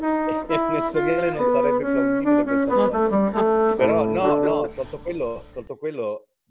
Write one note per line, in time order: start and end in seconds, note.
0.00 0.44 D#4
0.48 0.92 E4
0.93 1.36 F4
1.36 1.80 B3
1.80 2.23 C#4
2.23 2.45 D4
2.45 2.67 C#4
2.68 2.90 B3
2.92 3.10 A3
3.10 3.32 G3
3.32 3.76 A3
3.77 4.21 A2
4.21 4.65 D3